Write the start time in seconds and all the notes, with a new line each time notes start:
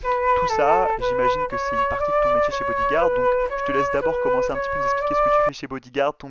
0.02 B4
0.49 A4
0.99 B4
1.50 C#5
1.99 D5
2.50 C#5
2.98 B4
3.49 C#5
4.00 B4
4.53 C#5
5.01 D5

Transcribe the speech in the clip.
Tout ça, j'imagine que c'est une partie de ton métier chez Bodyguard, donc je te laisse d'abord commencer un petit peu nous expliquer ce que tu fais chez Bodyguard, ton